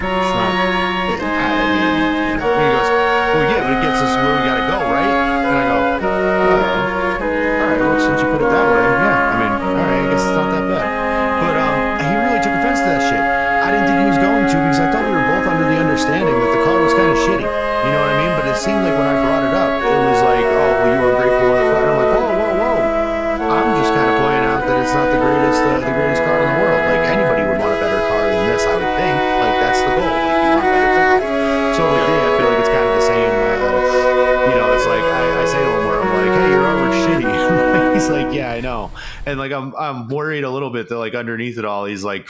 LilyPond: <<
  \new Staff \with { instrumentName = "flute" } { \time 4/4 \tempo 4 = 50 ais''4 gis''4 fis''2 | f''4 dis''8 cis''8 b'4 cis''4 | dis''2 f''2 | fis''8 gis''4 cis''4 dis''4 e''8~ |
e''8 fis''8 e''8 dis''4 e''4 fis''8~ | fis''4. e''2~ e''8 | fis''4 gis''8 fis''8 e''2 | dis''4 cis''2 b'4 | }
  \new Staff \with { instrumentName = "oboe" } { \time 4/4 cis''4 c''4 cis''4 dis''4 | cis''8 b'8 ais'4 gis'8 fis'8 f'4 | ais'4 gis'2.~ | gis'4. cis''4 c''4 cis''8~ |
cis''4. b'2 cis''8~ | cis''8 b'8 a'8 gis'4. b'4~ | b'2 cis''2 | b'2 ais'4 fis'4 | }
  \new Staff \with { instrumentName = "cello" } { \time 4/4 f'4 dis'4 ais'4 gis'4~ | gis'4 fis'8 f'8 dis'4 cis'4~ | cis'4 c'4 cis'2~ | cis'8 dis'4 e'4 gis'4.~ |
gis'8 fis'2 e'4.~ | e'8 dis'4 b4. gis'4 | fis'4 e'8 fis'8 gis'4 fis'4~ | fis'4 gis'4 fis'8 e'8 dis'4 | }
  \new Staff \with { instrumentName = "bassoon" } { \time 4/4 fis4 gis4 ais4 c'4 | cis'4 fis4 gis4 ais8 gis8 | fis4 gis4 cis4. cis'8~ | cis'8 c'4 ais4 gis4 cis'8~ |
cis'8 ais4 b8 a8 gis4 a8~ | a8 b4 e4. e'4 | dis'4 e'8 dis'8 cis'8 b8 ais4 | b4 e4 fis4 b,4 | }
>>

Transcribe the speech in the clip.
it's not. It, I mean, you know. And he goes, well, yeah, but it gets us where we got to go, right? And I go, well, all right. Well, since you put it that way, yeah. I mean, all right. I guess it's not that bad. But um, he really took offense to that shit. I didn't think he was going to because I thought we were both under the understanding that the car was kind of shitty. You know what I mean? But it seemed like when I brought it up, it was like, oh, well, you ungrateful motherfucker. And I'm like, whoa, whoa, whoa. I'm just kind of pointing out that it's not the greatest, uh, the greatest car in the world. Like anybody would want a better car than this, I would think. Like that's the goal. Like you want better things. So with Yeah. D, I feel like it's kind of the same. Uh, you know, it's like I, I say to him where I'm like, "Hey, your artwork's shitty." And like, he's like, "Yeah, I know." And like I'm I'm worried a little bit that like underneath it all, he's like,